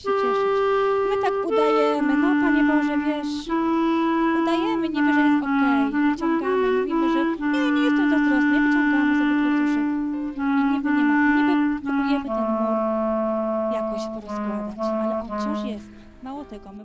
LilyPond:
\new Staff \with { instrumentName = "clarinet" } { \time 4/4 \tempo 4 = 122 g'2. a'4 | d'2. e'4~ | e'2 d'4 cis'4 | d'8 e'8 fis'4 e'4 d'4~ |
d'1~ | d'4 cis'4 d'2 | cis'4 a2.~ | a4 gis4 a4 gis4 | }